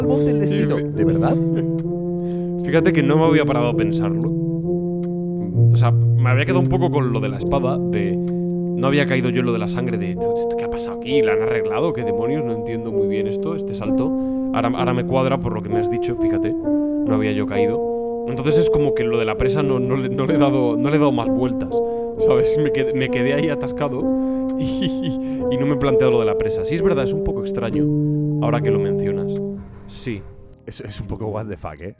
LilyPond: \new Staff \with { instrumentName = "tuba" } { \time 4/4 \tempo 4 = 65 d4 e4 f4 e8 d8 | e4 f4 ais,4 c4 | f2. ais4 | a4 ais4 g4 c'4 |
f4 f'8 e'8 d'8 c'8 ais4 | a4 g4 d'4 c'8 ais8 | a4 b4 c'4. b8 | a4 g4 d4 g4 | }